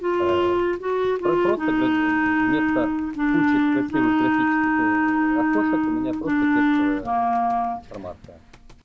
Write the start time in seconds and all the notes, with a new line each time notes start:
0.00 F4
0.79 F#4
1.20 F4
1.56 D#4
3.15 D4
3.89 D#4
6.23 D4
7.02 A#3